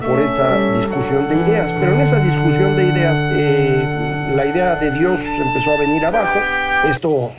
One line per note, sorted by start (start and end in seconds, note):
0.00 0.45 A3
0.00 0.88 C#4
0.00 6.10 A4
0.00 0.87 E5
0.47 0.88 G3
0.88 1.32 F#3
0.88 6.97 D4
0.88 5.24 F#5
1.33 1.76 E3
1.77 4.37 D3
4.37 6.09 D4
5.24 6.11 A5
6.09 6.96 B3
6.09 6.97 G4
6.09 6.97 G5